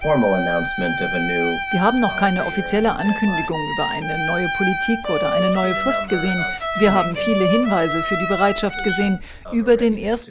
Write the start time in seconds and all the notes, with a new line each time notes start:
0.00 G5
2.98 A5
3.52 A#5
4.01 G5
5.04 D5
5.55 E5
6.08 F#5
6.60 E5
7.15 D5
7.65 E5
8.68 F#5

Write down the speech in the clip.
Wir haben noch keine offizielle Ankündigung über eine neue Politik oder eine neue Frist gesehen. Wir haben viele Hinweise für die Bereitschaft gesehen, über den 1.